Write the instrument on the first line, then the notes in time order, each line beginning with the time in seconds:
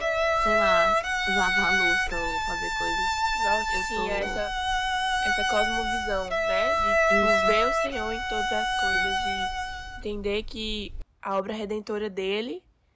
violin
0.00 E5
1.03 F#5
2.10 A5
4.21 F#5
6.30 E5
7.91 F#5